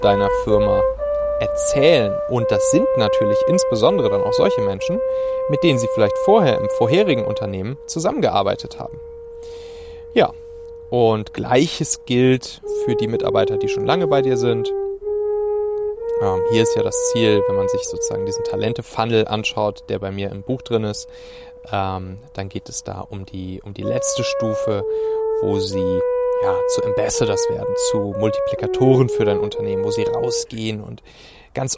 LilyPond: \new Staff \with { instrumentName = "horn" } { \time 4/4 \tempo 4 = 63 b'8 c''8 d''4. c''4. | b'4 c''2. | ais'1~ | ais'4~ ais'16 gis'8 g'2 gis'16~ |
gis'8. ais'4 b'4 ais'4 b'16~ | b'1~ | b'4 cis''4 a'4 b'4~ | b'8 ais'8 b'8 cis''8 fis'8 gis'8 ais'4 | }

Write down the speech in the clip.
deiner Firma erzählen. Und das sind natürlich insbesondere dann auch solche Menschen, mit denen sie vielleicht vorher im vorherigen Unternehmen zusammengearbeitet haben. Ja, und gleiches gilt für die Mitarbeiter, die schon lange bei dir sind. Ähm, hier ist ja das Ziel, wenn man sich sozusagen diesen Talente-Funnel anschaut, der bei mir im Buch drin ist, ähm, dann geht es da um die, um die letzte Stufe, wo sie ja, zu Ambassadors werden, zu Multiplikatoren für dein Unternehmen, wo sie rausgehen und ganz